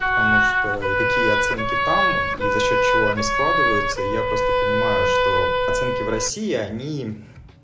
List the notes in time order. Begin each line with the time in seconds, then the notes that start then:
0.00 F#4
0.81 B4
1.57 C#5
2.39 B4
3.16 C#5
3.95 B4